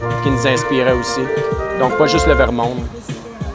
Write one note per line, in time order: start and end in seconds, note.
0.00 0.61 A#2
0.00 1.24 F4
0.00 1.87 A#4
0.00 1.54 D5
0.64 1.26 A#3
1.24 1.57 A3
1.24 1.86 G4
1.57 1.88 G3
1.57 1.89 D#5
1.87 2.47 A3
1.87 2.47 F4
1.87 2.47 C5
1.87 2.47 F5